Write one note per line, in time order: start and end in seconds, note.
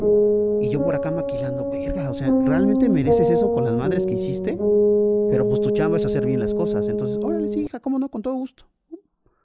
0.00 0.76 G#3
0.76 2.25 C#4
2.25 3.02 C4
3.06 3.83 A#3
3.83 4.58 F#3
4.58 7.66 G#3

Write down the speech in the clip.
Y yo por acá maquilando, verga, o sea, ¿realmente mereces eso con las madres que hiciste? Pero pues tu chamba es hacer bien las cosas. Entonces, órale, sí, hija, cómo no, con todo gusto.